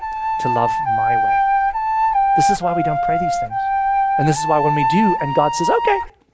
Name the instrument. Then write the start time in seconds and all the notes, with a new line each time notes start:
flute
0.00 A5
0.85 G5
1.73 A5
2.13 G5
2.61 F5
3.49 G5
4.34 A5
5.17 A#5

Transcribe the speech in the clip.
to love my way. This is why we don't pray these things. And this is why when we do, and God says, Okay,